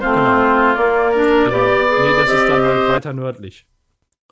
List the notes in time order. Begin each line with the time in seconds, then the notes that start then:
0.00 A3 C4 F4 C5
0.74 A#3 D5
1.11 D4 A#4
1.50 B3 G4 D5
1.87 G#4
2.25 C4 G4 D#5
2.62 C5